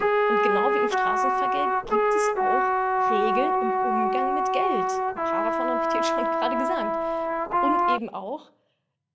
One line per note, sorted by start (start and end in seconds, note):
0.00 0.91 G#4
0.91 1.84 F#4
1.90 2.36 G#4
2.36 5.16 F#4
5.16 7.50 E4
7.52 7.98 F4